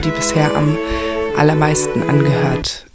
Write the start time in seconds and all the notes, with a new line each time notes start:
0.00 G#3 E4 B4 E5
0.34 D5
0.65 A3 A4 C#5
1.29 D3 F#4 B4
1.96 E3 E4 G#4
2.32 D4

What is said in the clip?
die bisher am allermeisten angehört